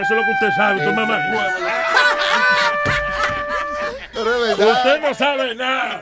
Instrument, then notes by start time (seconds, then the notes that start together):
trumpet
0.00 G5
0.78 F#5
1.60 E5
1.96 D5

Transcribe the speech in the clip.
Eso es lo que usted sabe. Usted mamá. Pero es verdad. Usted no sabe nada.